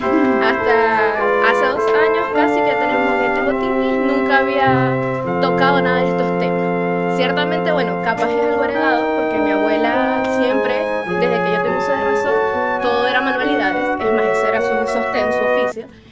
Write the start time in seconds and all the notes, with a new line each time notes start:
0.00 C4 E4 G4 C5
0.58 A3 A4
1.14 G#3 F4 B4 D5
1.75 A3 E4 A4 C5
2.31 D4 F5
2.89 B3 G4
3.46 C4 E5
4.66 C3
5.24 F3 A4 F5
8.14 A#3 D4 A#4
8.72 D#4 G5
9.34 D4
9.90 C4 C5
10.47 G#3 G#5
11.05 F3 G#4 C#5
11.66 F#3 A5
11.95 G#3
12.24 A3 F#4
12.53 B3
12.79 C#4 G#5
13.37 D4 A4 F#5
13.69 B4
13.99 A3 C#5 E5
14.55 A#3 F#5
14.86 E5
15.14 B3 B4 D#5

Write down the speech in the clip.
Hasta hace dos años casi que tenemos que tengo tingis, nunca había tocado nada de estos temas. Ciertamente, bueno, capaz es algo heredado porque mi abuela siempre, desde que yo tengo uso de razón, todo era manualidades, es más, ese era su sostén, su oficio.